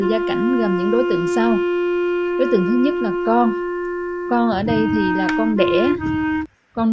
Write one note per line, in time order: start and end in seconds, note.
0.00 4.62 F4
4.64 5.55 D#4
5.55 5.97 F4
5.97 6.43 D#4